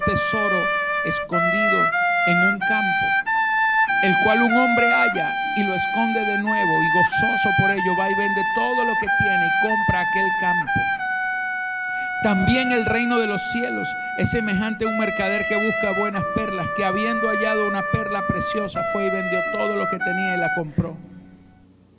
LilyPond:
\new Staff \with { instrumentName = "trumpet" } { \time 4/4 \tempo 4 = 93 d''2 e''4 f''4 | g''4 a''4 g''4 f''4 | g''2 a''4 g''4 | a''2 g''4 a''4~ |
a''8 g''8 fis''2.~ | fis''2. e''4~ | e''4 d''2.~ | d''4 e''2 fis''4 | }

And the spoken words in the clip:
tesoro escondido en un campo, el cual un hombre halla y lo esconde de nuevo y gozoso por ello va y vende todo lo que tiene y compra aquel campo. También el reino de los cielos es semejante a un mercader que busca buenas perlas, que habiendo hallado una perla preciosa fue y vendió todo lo que tenía y la compró.